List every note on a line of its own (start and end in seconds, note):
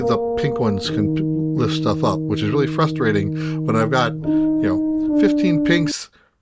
0.00 0.85 A#3
0.85 4.23 D#3
4.24 5.08 D#4
5.08 5.92 D4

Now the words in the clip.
the pink ones can p- lift stuff up, which is really frustrating when I've got, you know, 15 pinks,